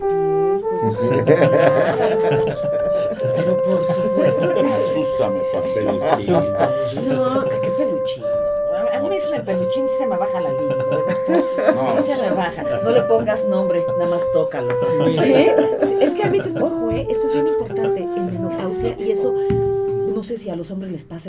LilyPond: \new Staff \with { instrumentName = "horn" } { \time 4/4 \tempo 4 = 95 g'4 a'8 b'8 c''4 a'4 | d''4 c''2.~ | c''2 d''4 c''4~ | c''4 d''2 c''4~ |
c''1 | d''4 c''2 b'4 | a'4 g'8 f'8 e'4 a'4 | g'8 f'8 e'8 fis'8 g'2 | }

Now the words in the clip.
piel, juegas con las miradas. Pero por supuesto que. Asústame. Peluchín. No, que qué peluchín. A mí me dicen el peluchín y se me baja la libido. No. Sí se me baja. No le pongas nombre, nada más tócalo. ¿Sí? Sí, Es que a veces, ojo, ¿eh? esto es bien importante en menopausia y eso, no sé si a los hombres les pasa